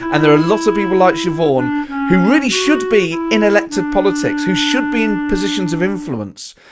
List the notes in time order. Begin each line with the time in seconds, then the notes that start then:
0.00 E4
1.54 D4
1.86 C#4
2.48 F#4
3.08 E4
3.68 D4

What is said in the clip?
And there are a lot of people like Siobhan who really should be in elected politics, who should be in positions of influence